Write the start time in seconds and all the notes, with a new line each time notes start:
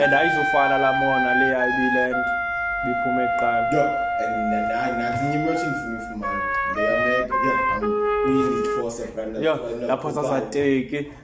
0.00 G5
1.57 G#5
2.10 F5
6.21 C#5
6.74 D#5
7.30 C5
7.81 G#4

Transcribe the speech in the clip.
and ayizufana la mona leya ibiland biphume kuqala Yo, and and I nansi nye merchant for me for man. Lega meg. Yeah, I'm winning this force of brand. yo lapho sasateki